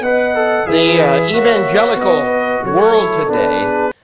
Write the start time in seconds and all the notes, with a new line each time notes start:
0.00 B3 B4 D#5 F#5
0.34 A4
0.66 E3 G#4 B4 E5
1.32 A#3 F#4 C#5
1.95 B3 B4 D#5
2.62 F#3 A4 C#5
2.97 E4
3.26 B3 D4 B4
3.60 G#4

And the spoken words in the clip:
the uh, evangelical world today